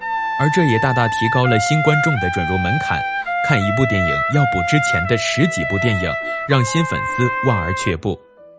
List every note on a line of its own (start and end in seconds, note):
0.00 1.44 A5
1.44 2.16 F5
2.16 3.24 G5
3.25 3.60 F5
3.60 4.32 E5
4.33 5.05 F5
5.05 6.49 E5
6.50 7.95 C5